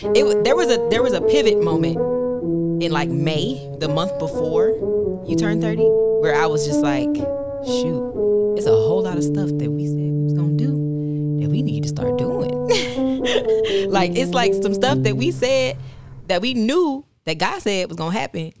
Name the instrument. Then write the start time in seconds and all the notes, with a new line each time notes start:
tuba
0.02 G#3
0.47 A#3
0.96 B3
1.21 A3
1.42 G#3
1.70 E3
1.95 B3
2.41 E3
3.34 C#3
3.84 C#4
4.33 B3
4.51 A3
4.80 G#3
5.02 F#3
5.28 E3
5.76 A3
6.69 D4
7.18 C#4
7.66 B3
8.15 G#3
8.63 A3
9.10 D3
11.99 B3
12.95 C4
13.21 B3
13.44 A3
13.68 G3
13.94 F3
14.41 G3
14.87 C3